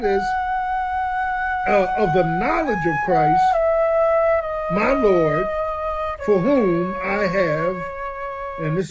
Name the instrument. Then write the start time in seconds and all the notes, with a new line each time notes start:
flute
0.00 F#5
2.64 G#5
3.08 F#5
3.53 E5
4.41 D#5
6.18 C#5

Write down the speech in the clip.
to this. Uh, of the knowledge of Christ, my Lord, for whom I have, and this